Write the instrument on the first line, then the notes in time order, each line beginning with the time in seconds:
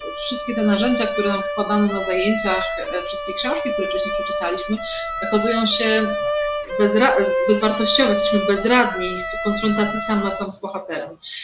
violin
0.00 D5
1.88 E5
2.85 D5
4.76 E5
5.69 D5
6.68 C5
7.60 D5
8.55 E5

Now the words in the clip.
Wszystkie te narzędzia, które nam wkładano na zajęciach, wszystkie książki, które wcześniej przeczytaliśmy, okazują się bezwartościowe, jesteśmy bezradni w konfrontacji sam na sam z bohaterem.